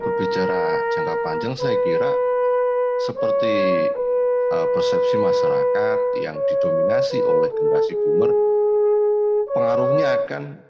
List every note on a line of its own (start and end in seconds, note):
0.00 1.56 A#4
1.58 3.15 B4
3.15 3.94 C#5
3.95 6.32 B4
6.32 7.10 C#5
7.10 7.49 B4
7.50 7.89 A4
7.89 9.47 G#4
9.47 10.26 C#5